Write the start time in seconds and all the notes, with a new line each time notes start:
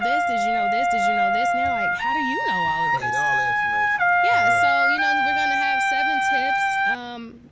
0.00 F5
1.99 A#5
3.00 G#5
3.99 F5
4.98 G5